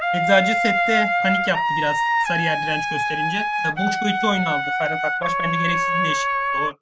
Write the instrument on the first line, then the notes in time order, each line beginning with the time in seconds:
trumpet
0.00 F5
1.53 A#5
2.25 G#5
3.76 F#5
5.22 C#5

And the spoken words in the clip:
Eczacı sette panik yaptı biraz Sarıyer direnç gösterince. E, Boşko oyun aldı Ferhat Akbaş. Bence gereksiz bir değişiklik. O